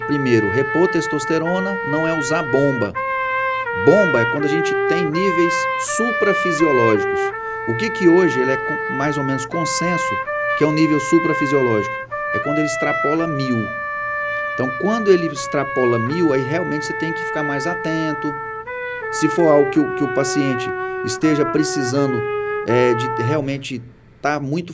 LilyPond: \new Staff \with { instrumentName = "trumpet" } { \time 4/4 \tempo 4 = 82 a'2 ais'2 | c''4 ais'4 g'4 c''4 | d''4 c''8 g'8 a'2~ | a'4 c''4 d''8 c''4.~ |
c''8 d''8 e''4 d''2~ | d''4 cis''4 a'2~ | a'4. b'8 a'8 g'8 fis'4~ | fis'4 e'8 fis'8 gis'4 a'4 | }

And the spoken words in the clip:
primeiro, repor testosterona não é usar bomba. Bomba é quando a gente tem níveis suprafisiológicos. O que, que hoje ele é mais ou menos consenso que é um nível suprafisiológico? É quando ele extrapola mil. Então, quando ele extrapola mil, aí realmente você tem que ficar mais atento. Se for algo que o, que o paciente esteja precisando é, de realmente estar tá muito